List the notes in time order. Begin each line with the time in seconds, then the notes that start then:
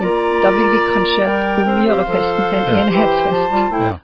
0.00 A#3 F4 D5 A#5
1.23 G3 A#4 G5
1.64 C4 C5
1.85 G4 F5
2.06 F3 A4
2.87 E3 G4 G5
3.29 F3 A5
3.50 G3 F4
3.69 A3 E4 G5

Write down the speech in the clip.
Da vil vi kanskje omgjøre festen til en Ja. enhetsfest, Ja.